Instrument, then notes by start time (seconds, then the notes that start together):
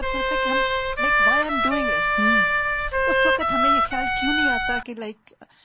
oboe
0.01 C5
0.96 D5
1.48 E5
1.70 D5
2.91 C5
3.39 E5
3.90 F#5